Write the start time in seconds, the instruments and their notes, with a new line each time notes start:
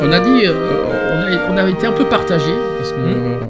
0.00 double bass A#3, horn F4, clarinet A#4, oboe D5
0.23 clarinet G#4
0.43 double bass C4, horn D#4, clarinet G4, oboe D#5
0.64 double bass A#3
0.87 double bass G#3, clarinet C5, oboe F5
1.29 double bass A#3, horn D4, clarinet A#4
1.50 oboe D#5
1.71 double bass D#3, horn A#3, clarinet G4